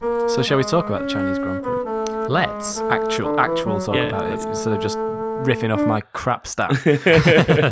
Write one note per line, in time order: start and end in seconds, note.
0.01 0.46 A#3
0.46 0.92 G#3
0.93 1.62 C#4
1.62 1.84 B3
1.84 2.30 A3
2.31 2.74 G#3
2.74 3.20 A3
3.21 3.44 D3
3.44 3.64 E3
3.64 3.87 F#3
3.88 4.11 D3
4.11 5.71 A3
5.73 5.96 D4